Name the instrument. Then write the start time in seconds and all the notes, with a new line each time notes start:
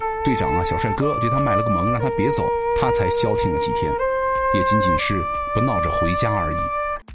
flute
0.00 A4
1.00 D5
1.99 A#4
3.99 C5
4.98 D5